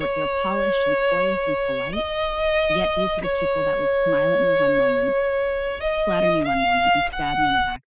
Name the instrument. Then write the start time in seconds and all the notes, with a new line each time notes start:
violin
0.00 C#5
1.92 D#5
3.23 C#5
5.80 D#5
6.44 F5
7.12 F#5